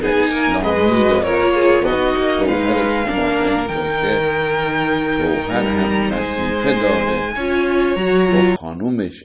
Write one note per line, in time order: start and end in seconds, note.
0.00 0.29 B3
0.00 0.61 D#4
0.00 0.29 G#4
0.00 0.62 G#5
0.29 0.60 A#3
0.29 0.60 A#4
0.61 1.22 G#3
0.61 0.91 G#4
0.61 1.23 B4
0.61 1.23 D#5
0.91 1.22 F#4
1.22 1.82 A#3
1.22 1.86 F4
1.22 1.53 A#4
1.22 1.84 C#5
1.54 1.84 G#4
1.82 2.13 B3
1.82 3.05 D#4
1.82 2.45 F#4
1.82 2.45 D#5
2.17 2.46 A#3
2.46 3.07 G#3
2.46 3.07 B4
2.46 3.67 F5
3.05 3.69 A#3
3.05 3.66 D4
3.05 6.08 A#4
3.67 5.50 D#3
3.67 7.34 D#4
3.67 5.49 G5
5.49 6.11 G3
5.49 6.10 A#5
6.08 7.35 G#3
6.08 7.31 C5
6.08 7.95 G#5
7.35 7.95 C#4
7.35 7.97 F4
7.35 8.56 C#5
7.95 8.56 F#3
7.95 8.26 F#4
7.95 8.56 A#5
8.26 8.56 F4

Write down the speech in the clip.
و اسلامی دارد که با شوهرش هماهنگ باشه شوهر هم وظیفه داره. با خانومش